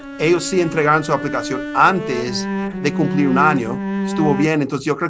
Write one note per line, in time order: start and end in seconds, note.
0.00 0.90 C#4
0.92 1.82 D4
1.82 2.26 A3
2.26 2.71 G3
2.72 3.61 F#3
3.61 4.47 G3